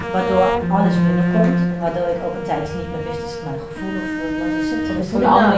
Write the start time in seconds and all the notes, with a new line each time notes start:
0.00 A#3
0.61 F3
1.89 A#3
3.76 D#4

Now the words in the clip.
Waardoor alles binnenkomt en waardoor ik ook een tijdje niet meer wist, is het mijn gevoel of wat is het? Of is het nou?